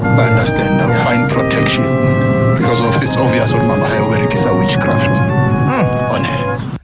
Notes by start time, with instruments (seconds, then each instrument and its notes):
0.00 tuba A#2, trombone D4, horn A#4, trumpet F5
0.43 tuba D#3, trombone D#4, trumpet G5
0.87 tuba A#3, trombone D4, trumpet F5
1.29 tuba C4, trombone G4, trumpet D#5
1.73 horn C5, trumpet E5
2.59 tuba C#4, trombone F4, horn A#4, trumpet F5
2.82 trumpet G5
3.03 tuba C4, trombone D#4, horn C5, trumpet G#5
3.47 tuba F3, trombone G#4, horn C#5
3.91 tuba F#3, trumpet A#5
4.15 tuba G#3
4.31 tuba A#3, trombone F#4
4.75 tuba C#4, trumpet G#5
4.85 trombone F4
5.28 tuba F#3, trombone F#4, trumpet A5
5.51 trumpet G#5
5.75 tuba B3, horn D#5
6.14 tuba C#4, trombone F4, horn C#5
6.36 horn B4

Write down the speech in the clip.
Understand? Yeah. find protection. Because of it's obvious what mama hae o berekisa witchcraft hmm. on her.